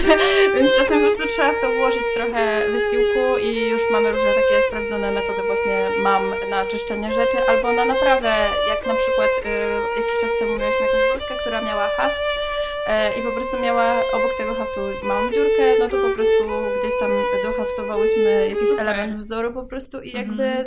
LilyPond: \new Staff \with { instrumentName = "violin" } { \time 4/4 \tempo 4 = 102 g'4 c''8 gis'8 ais'2 | gis'2 ais'4 c''4 | ais'1 | c''4 ais'8 c''8 d''4 c''4 |
ais'2 c''4 d''4~ | d''2 c''2~ | c''4. b'8 a'4 g'8 a'8 | b'2~ b'8 a'4 gis'8 | }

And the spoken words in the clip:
Więc czasem po prostu trzeba w to włożyć trochę wysiłku i już mamy różne takie sprawdzone metody właśnie mam na czyszczenie rzeczy albo na naprawę, jak na przykład y, jakiś czas temu mieliśmy jakąś bluzkę, która miała haft y, i po prostu miała obok tego haftu małą dziurkę, no to po prostu gdzieś tam dohaftowałyśmy jakiś Super. element wzoru po prostu i jakby mhm.